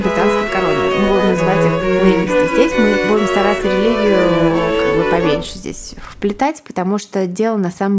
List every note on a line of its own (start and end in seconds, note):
0.00 0.47 G#3
0.00 0.45 G#4
0.00 0.45 B4
0.00 0.89 E5
0.47 0.91 A#3
0.47 1.15 F#4
0.47 1.12 C#5
0.89 1.35 B3
0.89 1.34 D#5
1.12 1.24 G#4
1.12 1.79 B4
1.24 1.36 A4
1.35 1.80 E3
1.35 1.81 G#4
1.35 2.26 C#5
1.81 2.27 F#3
1.81 2.03 F#4
1.81 2.26 A#4
2.05 2.27 E4
2.26 2.46 B3
2.26 2.49 D4
2.26 3.15 B4
2.26 2.71 B4
2.46 2.68 C#4
2.46 2.72 E4
2.71 3.14 D4
2.71 4.06 F#4
2.71 3.16 F#5
3.14 3.60 A#3
3.14 3.60 C#5
3.14 3.61 E5
3.62 3.83 B3
3.62 4.52 B4
3.62 4.53 D5
3.83 4.05 A3
4.06 4.30 G#3
4.06 4.97 E4
4.30 4.51 E3
4.51 4.73 A3
4.51 5.43 A4
4.51 4.98 C#5
4.77 4.97 B3
4.97 5.19 D4
4.97 5.20 F#4
4.97 5.19 B4
5.19 5.42 B3
5.19 5.43 D4
5.19 5.29 C#5
5.29 5.40 D5